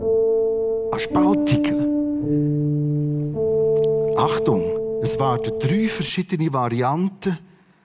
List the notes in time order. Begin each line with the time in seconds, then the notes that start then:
0.00 A3
1.10 D4
2.22 D3
3.33 A3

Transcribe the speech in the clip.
An Spaltungen. Achtung, es warten drei verschiedene Varianten